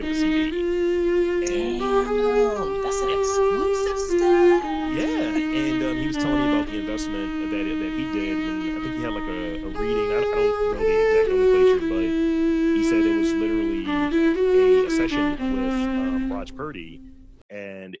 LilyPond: \new Staff \with { instrumentName = "viola" } { \time 4/4 \tempo 4 = 117 dis'4 f'2~ f'8 g'8 | gis'4 g'2. | f'4 dis'2. | d'4 dis'2.~ |
dis'2. gis'4~ | gis'4 a'4 fis'4 e'4~ | e'2. d'8 e'8 | fis'4 e'8 d'8 c'2 | }